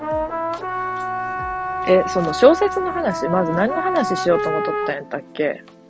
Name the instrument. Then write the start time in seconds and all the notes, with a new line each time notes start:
trombone
0.00 D#4
0.29 E4
0.61 F#4
3.06 E4
3.68 F#4
4.30 G#4